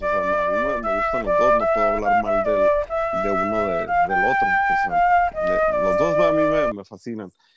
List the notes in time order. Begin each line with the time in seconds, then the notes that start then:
0.01 D5
0.82 E5
1.25 D5
1.59 E5
2.03 F5
2.24 E5
2.44 D5
2.88 E5
3.87 F5
4.08 G5
4.89 F5
5.33 D#5
5.72 D5